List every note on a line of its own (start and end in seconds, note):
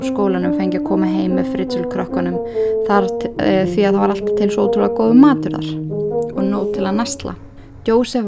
0.00 0.41 C4
0.41 0.84 D4
0.84 1.26 D#4
1.29 1.67 C4
1.67 2.09 B3
2.10 2.31 C4
2.31 2.52 A#3
2.52 2.92 A3
2.92 3.35 A#3
3.36 3.57 D#3
3.61 3.82 F3
3.83 4.19 G3
4.19 4.62 G#3
4.62 5.05 A#3
5.05 5.89 D#3
5.89 6.10 G#3
6.10 6.31 A#3
6.35 6.54 C4
6.54 6.75 G#3
6.75 7.17 C#4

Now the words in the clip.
úr skólanum fengi að koma heim með fritsulkrökkunum þar e, því að það var alltaf til svo ótrúlega góðu matur þar og nóg til að nastla. Jósef